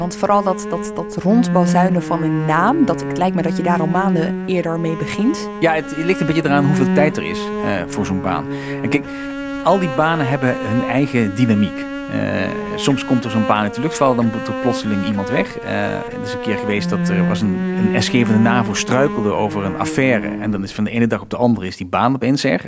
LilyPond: \new Staff \with { instrumentName = "cello" } { \time 4/4 \tempo 4 = 93 gis2 f4 dis4 | cis4 fis2 gis4~ | gis4 cis'4 fis4 gis4 | cis2 cis'4 c'8 ais8 |
c'4 cis'2 gis4 | cis'8 c'8 ais4 c'4 cis'8 b8 | ais4 b4 f4 fis4 | g4 gis4 dis4 gis,4 | }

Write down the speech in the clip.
Want vooral dat, dat, dat rondbazuinen van een naam, dat, het lijkt me dat je daar al maanden eerder mee begint. Ja, het, ligt een beetje eraan hoeveel tijd er is uh, voor zo'n baan. En kijk, al die banen hebben hun eigen dynamiek. Uh, soms komt er zo'n baan uit de lucht dan moet er plotseling iemand weg. Uh, er is een keer geweest dat er was een, een SG van de NAVO struikelde over een affaire. En dan is van de ene dag op de andere is die baan opeens er.